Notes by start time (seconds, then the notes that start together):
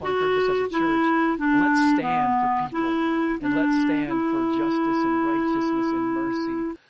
0.02 F#4
0.70 E4
1.38 D4
2.01 B3
2.72 E4
3.40 D4
4.06 E4